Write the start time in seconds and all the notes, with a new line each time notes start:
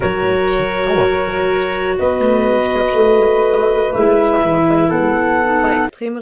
0.00 F#3 F#4 A#4 C#5
1.98 B3 B4 D#5
2.92 A3
3.94 G#3 E4 E5
4.41 E3
4.89 B3 A4 F#5
5.43 D#4